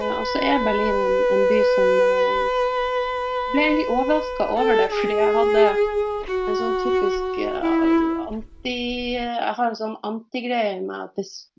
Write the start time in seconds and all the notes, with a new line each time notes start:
0.00 B4
4.57 A4
4.89 G#4
6.27 F#4
7.61 E4